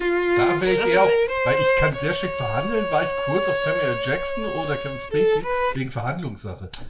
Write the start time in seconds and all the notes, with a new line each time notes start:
0.00 F4
0.65 A#4
1.28 C5
1.93 C#5
5.10 A4
5.43 B4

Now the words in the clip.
Da wäre ich eher auf, weil ich kann sehr schlecht verhandeln, war ich kurz auf Samuel Jackson oder Kevin Spacey wegen Verhandlungssache.